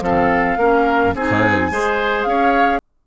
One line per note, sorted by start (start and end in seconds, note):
0.00 0.56 F3
0.00 0.59 C4
0.00 0.58 A4
0.00 1.14 F5
0.56 1.12 A#3
0.56 1.15 C#4
0.56 1.14 A#4
1.14 1.70 C4
1.14 1.71 D#4
1.14 1.71 G#4
1.14 2.23 G#5
1.70 2.25 G#3
1.70 2.79 G#4
1.70 2.28 C5
2.23 2.79 C#4
2.23 2.79 C#5
2.23 2.79 F5